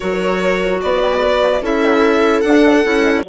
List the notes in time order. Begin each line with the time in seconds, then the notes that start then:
0.00 F#3 F#4 A#4 C#5
0.81 B3 B4 D5
1.61 C#4 E4 A4 E5
2.40 D4 F#5
2.83 C#4 E4